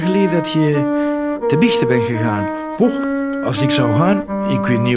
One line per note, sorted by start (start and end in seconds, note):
0.00 0.71 D#4
0.72 1.40 D4
1.40 2.10 A#3
2.11 2.81 D#4
2.81 3.51 C#4
3.55 4.25 D4
4.27 4.93 G3